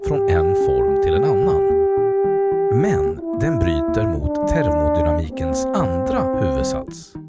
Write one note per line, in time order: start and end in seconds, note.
0.00 3.16 G4
3.17 4.19 E4
4.19 5.24 D4
5.29 6.87 C4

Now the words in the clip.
från en form till en annan. Men den bryter mot termodynamikens andra huvudsats